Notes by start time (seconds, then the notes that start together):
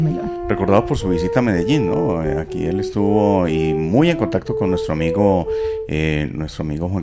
0.00 F4
0.99 A#4
1.51 A4
2.20 G4
2.47 F#4
2.96 A4
3.44 G4
3.94 E4
4.45 A4
4.96 B4
5.43 A4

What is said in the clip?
Melón. Recordado por su visita a Medellín, ¿no? Eh, aquí él estuvo y muy en contacto con nuestro amigo, eh, nuestro amigo Juan